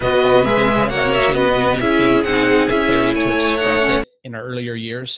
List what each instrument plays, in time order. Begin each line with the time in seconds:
0.00 cello B3, viola F#4, violin B4 D#5
0.45 cello G#3, viola G#4, violin E5
0.89 cello A#3, viola F#4, violin C#5 F#5
1.13 violin E5
1.34 cello B3, violin B4 D#5
1.79 cello C#4, viola E4, violin G#4 E5
2.23 cello C4, viola D#4, violin F#5
2.69 cello C#4, viola E4, violin E5
3.13 cello A3, violin C#5 G#5
3.56 viola D#4, violin F#5
3.80 viola C#4